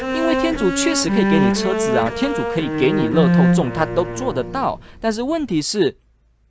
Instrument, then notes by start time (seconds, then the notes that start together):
cello
0.00 C4
0.55 C#4
1.07 G3
1.55 A3
2.07 A#3
2.60 D#3
3.12 F3
3.61 A#2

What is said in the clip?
因为天主确实可以给你车子啊，天主可以给你乐透中，他都做得到。但是问题是，